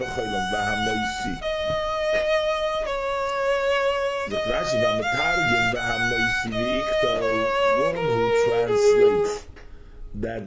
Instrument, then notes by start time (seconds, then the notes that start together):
violin
0.00 F#5
1.41 D#5
2.85 C#5
4.30 D#5
5.01 F5
5.75 F#5
6.52 D#5
7.21 C#5
7.96 A#4
8.66 G#4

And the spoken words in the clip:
a cholam, Vahamoisi. One who translates that